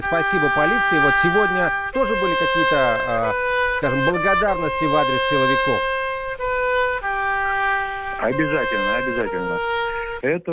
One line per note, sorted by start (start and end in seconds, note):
0.01 1.92 G4
1.93 3.21 C5
3.21 3.82 B4
3.82 4.13 C5
4.13 4.45 D5
4.46 6.38 C5
6.38 7.01 B4
7.01 8.29 G4
8.31 9.24 C5
9.24 10.20 A#4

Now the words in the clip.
«Спасибо полиции». Вот сегодня тоже были какие-то, э, скажем, благодарности в адрес силовиков? Обязательно, обязательно. Это